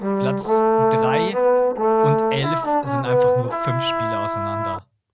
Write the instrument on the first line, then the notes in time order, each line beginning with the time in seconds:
trombone
0.00 G3
0.46 A3
1.32 B3
1.76 A3
2.42 E4
2.64 D4
2.84 C#4
3.04 B3
3.51 E4